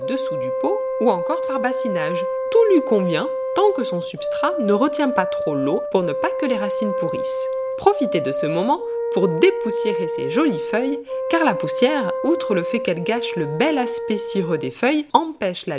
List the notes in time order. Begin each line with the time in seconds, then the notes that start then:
0.00 C5
4.16 D5
5.99 C5
7.90 D5
8.77 A#4
11.06 C5
12.92 A#4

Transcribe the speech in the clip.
dessous du pot, ou encore par bassinage. Tout lui convient tant que son substrat ne retient pas trop l'eau pour ne pas que les racines pourrissent. Profitez de ce moment pour dépoussiérer ces jolies feuilles, car la poussière, outre le fait qu'elle gâche le bel aspect cireux des feuilles, empêche la